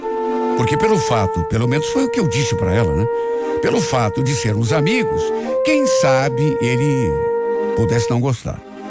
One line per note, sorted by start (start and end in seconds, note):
0.01 1.57 A4
1.59 4.66 A#4
4.66 5.44 A4
5.45 6.22 C5
6.22 8.17 A#4